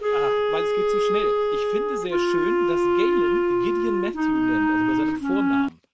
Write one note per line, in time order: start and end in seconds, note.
0.00 2.07 G#4
2.09 4.13 F4
4.13 5.17 D#4
5.19 5.68 C#4